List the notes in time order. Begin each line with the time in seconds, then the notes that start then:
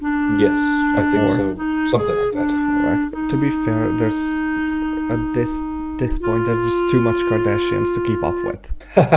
0.00 D4
1.55 D#4
1.95 G#4
2.32 D4
3.10 D#4
6.20 F4